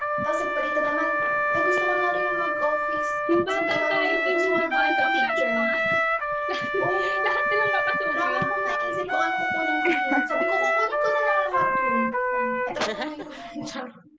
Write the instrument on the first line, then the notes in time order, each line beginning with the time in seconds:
trumpet
0.00 D5
3.47 E5
4.70 G5
5.28 E5
6.20 D5
9.08 F#5
10.28 E5
10.91 D5
11.52 C5
12.12 B4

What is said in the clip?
Tapos, nagpalitan naman, ay, gusto ko na rin mag-office. Yung bata tayo, ganyan, di ba? Ang dami Oo. lahat nilang papasukin. Wala akong naisip kung ano kukunin ko yun. Sabi ko, kukunin ko na lang lahat yun. Yun.